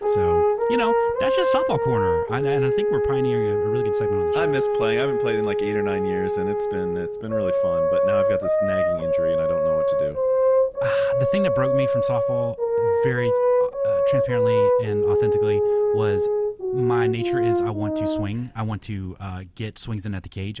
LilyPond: \new Staff \with { instrumentName = "horn" } { \time 4/4 \tempo 4 = 105 gis'4 ais'4 c''4 ais'4 | gis'1~ | gis'1~ | gis'8. cis''2 dis''4 cis''16~ |
cis''4.~ cis''16 c''4 cis''4~ cis''16~ | cis''2 ais'4 b'4 | cis''4 b'4 gis'2~ | gis'4 fis'4 f'4 dis'4 | }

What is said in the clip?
So you know, that's just softball corner, and, and I think we're pioneering a, a really good segment on the show. I miss playing. I haven't played in like eight or nine years, and it's been it's been really fun. But now I've got this nagging injury, and I don't know what to do. The thing that broke me from softball very uh, transparently and authentically was my nature is I want to swing. I want to uh, get swings in at the cage.